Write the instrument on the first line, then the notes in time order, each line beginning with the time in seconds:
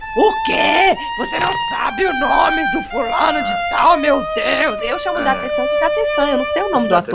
violin
0.00 A5
0.95 A#5
1.89 G5
2.89 F5
3.85 D#5
4.80 D5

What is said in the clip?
O quê? Você não sabe o nome do fulano de tal, meu Deus. Eu chamo É. da atenção de Datesan, eu não sei o nome do Da ator.